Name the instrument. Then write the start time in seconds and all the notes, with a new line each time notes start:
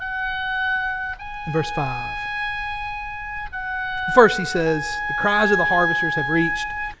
oboe
0.00 F#5
1.19 G#5
3.51 F#5
4.64 G#5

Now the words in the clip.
in verse 5. First, he says, The cries of the harvesters have reached